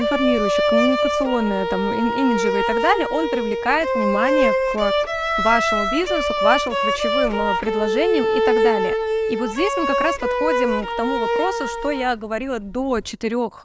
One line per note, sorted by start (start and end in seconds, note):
0.00 1.24 D5
1.24 3.80 A#4
3.81 4.77 C5
4.78 5.06 D5
5.06 6.02 E5
6.06 6.69 D5
6.70 6.98 C#5
6.98 7.30 D5
7.31 7.62 A#4
7.64 9.55 A4
9.55 10.19 C#5
10.20 10.82 B4
10.82 12.09 A#4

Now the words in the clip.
информирующие, коммуникационные, там, имиджевые и так далее, он привлекает внимание к вашему бизнесу, к вашим ключевым э, предложениям и так далее. И вот здесь мы как раз подходим к тому вопросу, что я говорила до четырех